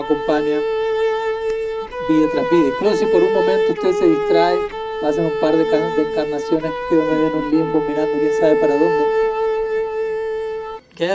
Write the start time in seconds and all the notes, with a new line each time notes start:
0.00 A4
1.91 B4
2.83 A4
3.75 G#4
4.71 A4
6.60 B4
7.52 A4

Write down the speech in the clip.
acompaña vida tras vida. Incluso si por un momento usted se distrae, pasan un par de, encarnaciones que quedó medio en un limbo mirando quién sabe para dónde, queda